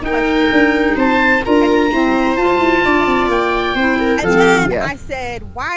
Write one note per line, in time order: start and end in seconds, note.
0.00 1.40 D#4
0.00 0.48 D#4
0.00 0.97 G5
0.06 0.96 A#4
0.52 0.95 D4
0.95 1.42 C4
0.95 1.42 C5
0.95 1.44 A5
1.43 1.92 D4
1.43 1.90 F4
1.43 1.92 A#4
1.43 2.36 A#5
1.92 2.37 C4
1.92 2.37 E4
1.92 2.84 C5
2.36 2.58 F4
2.36 3.77 F4
2.36 3.29 A5
2.58 2.81 E4
2.84 3.06 D4
2.84 3.75 D5
3.06 3.28 C4
3.28 3.74 A#3
3.28 4.24 G5
3.74 4.21 C4
3.74 4.23 E4
3.74 3.98 C5
3.99 4.22 A#4
4.22 4.69 F3
4.22 4.70 C4
4.22 4.69 A4
4.22 4.70 F5